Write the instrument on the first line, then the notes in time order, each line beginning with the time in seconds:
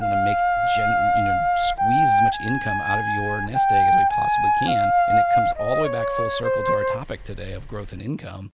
flute
0.00 F5
1.77 G5
2.31 G#5
3.53 G5
4.09 G#5
4.67 F5
5.55 D#5
5.84 C#5
6.43 C5